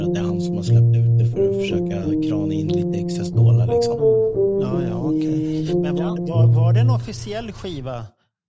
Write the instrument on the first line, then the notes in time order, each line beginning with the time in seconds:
tuba
0.00 F3
0.66 A#2
1.35 G3
1.69 F3
2.02 D#3
2.66 F3
3.34 A#2
3.68 A#3
3.99 A3
4.34 G3
4.71 F3
4.99 D#3
5.68 F3
6.33 A#2